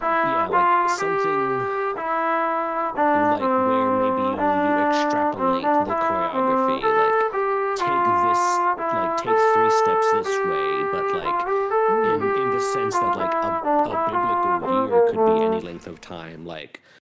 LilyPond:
\new Staff \with { instrumentName = "trombone" } { \time 4/4 \tempo 4 = 123 e'4 f'4 g'2 | e'2 d'4 c'4~ | c'4 d'2 c'8 d'8 | e'4 c'4 a'4 g'4 |
f'2 e'4 a'4~ | a'4 g'2 f'8 g'8 | a'4 g'4. f'8 e'4 | d'8 e'8 f'4 c'8 ais8 a4 | }